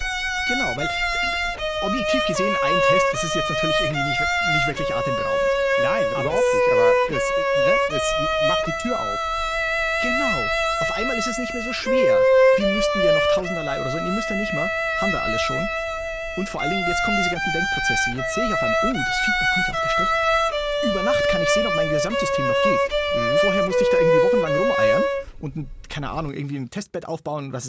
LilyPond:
\new Staff \with { instrumentName = "violin" } { \time 4/4 \tempo 4 = 76 fis''4 f''4 dis''4 cis''4 | dis''4 f''4 cis''2 | b'4 cis''4 dis''4 e''4~ | e''2. c''4 |
d''4 e''2.~ | e''4 f''4 g''4 e''4 | fis''4 e''4 d''2 | cis''4 d''4 b'4 cis''4 | }